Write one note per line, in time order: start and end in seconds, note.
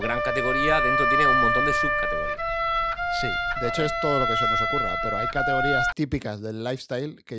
0.00 2.37 D5
2.37 2.95 E5
2.95 3.55 F5
3.55 5.33 E5
5.34 5.92 F5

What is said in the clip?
gran categoría, dentro tiene un montón de subcategorías. Sí, de Vale. hecho es todo lo que se nos ocurra, pero hay categorías típicas del lifestyle que